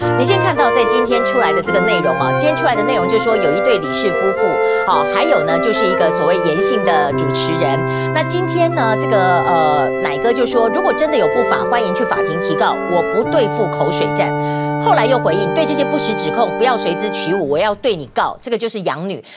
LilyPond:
<<
  \new Staff \with { instrumentName = "trumpet" } { \time 4/4 \tempo 4 = 110 ais'8 c''8 d''4 e''4 f''8. g''16~ | g''4 f''2 e''4 | f''4 g''8 f''8 e''4 d''4~ | d''4 c''2. |
e''2.~ e''16 d''8.~ | d''16 e''4 d''2 e''8.~ | e''16 fis''2.~ fis''8. | g''1 | }
  \new Staff \with { instrumentName = "horn" } { \time 4/4 f'4 ais'4 c''8 ais'8 a'8. ais'16 | c''8. ais'16 a'4 d''4 c''4~ | c''4 d''4. c''4. | b'4 g'2 e'4 |
g'1~ | g'16 c''2 b'4 a'8.~ | a'1 | ais'1 | }
  \new Staff \with { instrumentName = "trombone" } { \time 4/4 d'8 dis'8 f'4 g'4 c'8 f'8~ | f'8 e'8 f'4 g'2 | a'4 g'4. a'16 ais'16 a'4 | g'8 f'8 e'2. |
c'2.~ c'16 d'8.~ | d'16 a'2 g'4 cis'8.~ | cis'16 d'2.~ d'8.~ | d'1 | }
  \new Staff \with { instrumentName = "tuba" } { \time 4/4 ais,4 ais8 a8 g4 f4 | c4 d'8 c'8 b4 c'8 ais8 | a4 b4 c'4 f4 | g4 c2.~ |
c4~ c16 c'2 b8.~ | b16 a8 g8 fis4 g4. a16~ | a16 d2.~ d8. | g1 | }
>>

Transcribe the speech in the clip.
你先看到在今天出来的这个内容啊，今天出来的内容就是说有一对李氏夫妇啊，还有呢就是一个所谓延庆的主持人。那今天呢，这个呃奶哥就说，如果真的有不法，欢迎去法庭提告，我不对付口水战。后来又回应，对这些不实指控不要随之起舞，我要对你告。这个就是养女。